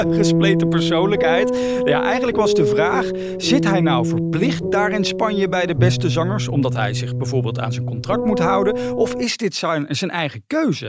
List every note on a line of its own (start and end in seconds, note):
0.01 1.13 E3
1.13 2.29 B3
2.32 2.89 G#3
2.89 3.42 F#3
3.42 4.58 E3
4.61 5.76 F#3
5.77 8.08 B2
8.11 9.24 B3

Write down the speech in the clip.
gespleten persoonlijkheid. Ja, eigenlijk was de vraag: zit hij nou verplicht daar in Spanje bij de beste zangers, omdat hij zich bijvoorbeeld aan zijn contract moet houden? Of is dit zijn, zijn eigen keuze.